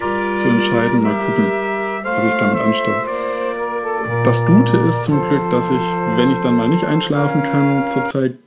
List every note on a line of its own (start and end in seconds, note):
0.00 2.04 G3
0.00 1.01 F4
0.00 2.01 A#4
0.00 1.01 D5
1.03 2.04 G4
1.03 2.04 E5
2.03 3.06 A3
2.03 8.11 F4
2.03 3.56 C5
2.03 2.54 F5
2.54 3.05 E5
3.06 4.05 A#3
3.06 5.10 D5
3.56 3.81 A#4
3.81 4.06 A4
4.05 5.07 A#2
4.05 5.07 A#4
5.07 7.09 F3
5.07 7.10 A4
5.07 7.13 C5
7.09 8.11 C#4
7.09 8.11 A#4
7.09 8.11 F5